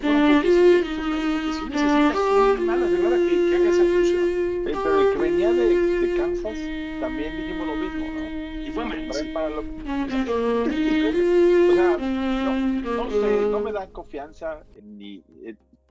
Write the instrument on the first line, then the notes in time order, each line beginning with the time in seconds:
viola
0.02 D4
0.43 F4
0.82 D#4
1.73 D4
2.13 G4
2.57 F4
4.73 G4
5.16 F4
6.44 D#4
9.85 C#4
10.09 C4
10.27 A#3
10.70 D#4
11.13 F4
11.98 C4
12.84 A#3
13.10 G#3